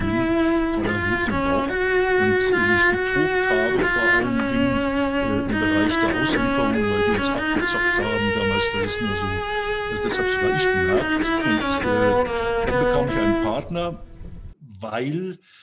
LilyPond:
\new Staff \with { instrumentName = "cello" } { \time 4/4 \tempo 4 = 142 e'2 f'4 cis'4 | fis'2 f'4 fis'4~ | fis'4 f'4 cis'2~ | cis'4 dis'4 e'8 dis'8 cis'4 |
gis'4 cis'8 dis'8 f'4 ais'4~ | ais'4 gis'2. | fis'2 dis'8 e'8 dis'8 cis'8 | b4 ais4 b4 e'4 | }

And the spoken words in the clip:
bin, voller Wut im Bauch und äh, wie ich getobt habe, vor allen Dingen äh, im Bereich der Auslieferung, weil die uns abgezockt haben damals. Das ist nur so, das habe sogar ich gemerkt. Und dann bekam ich einen Partner, weil